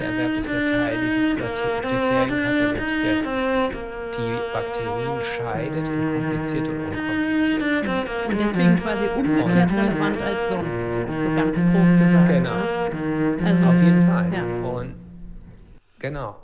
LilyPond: \new Staff \with { instrumentName = "cello" } { \time 4/4 \tempo 4 = 130 dis'4 d'4 dis'4 ais4 | c'4 d'4 dis'4 c'4 | ais1 | dis2. dis'4~ |
dis'8 d'8 c'8 ais8 gis8 f8 ais4 | dis8 f8 g8 dis8 ais4 ais,4 | dis4 f2 ais4 | dis4 f2 ais,4 | }